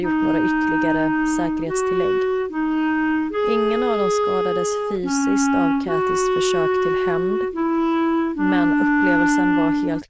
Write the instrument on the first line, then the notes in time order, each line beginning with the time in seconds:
clarinet
0.00 D#4
1.66 F#4
2.49 D#4
3.30 G#4
5.03 C#4
5.85 F#4
7.52 E4
8.34 D4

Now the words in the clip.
gjort några ytterligare säkerhetstillägg. Ingen av dem skadades fysiskt av Kathys försök till hämnd men upplevelsen var helt